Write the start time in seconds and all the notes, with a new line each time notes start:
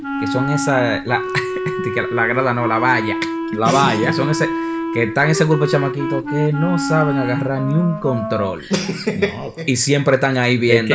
0.00 C#4
1.06 F#4
2.58 E4
3.65 F#4
3.87 E4
5.22 F#4
5.33 G4
5.47 F#4
5.95 E4
6.23 D4
6.49 C#4
7.52 G#3
8.02 A3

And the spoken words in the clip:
que son esas, la, la grada no, la valla, La valla. son ese, que están ese grupo de chamaquitos que no saben agarrar ni un control No, y siempre están ahí Es viendo.